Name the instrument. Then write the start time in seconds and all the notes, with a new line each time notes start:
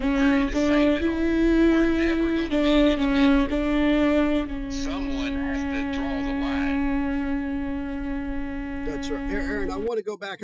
viola
0.00 C#4
0.53 D4
1.00 E4
2.50 D4
2.97 C#4
3.50 D4
4.47 C#4